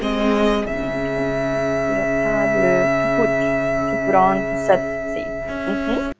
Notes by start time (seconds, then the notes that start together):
0.00 G#3 C4 G#4 D#5
0.64 C#3 C#4 E5
5.48 C#4